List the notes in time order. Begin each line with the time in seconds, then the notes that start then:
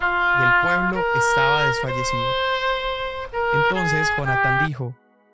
0.00 F4
0.94 A#4
1.87 C5
3.32 A#4
3.74 G#4
4.24 G4